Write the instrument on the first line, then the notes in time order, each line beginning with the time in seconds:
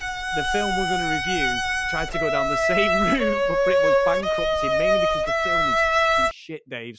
violin
0.00 F#5
2.12 E5
3.18 C#5
4.22 D#5
5.26 E5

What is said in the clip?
The film we're going to review tried to go down the same route, but pretty much bankrupted, mainly because the film is fucking shit, Dave.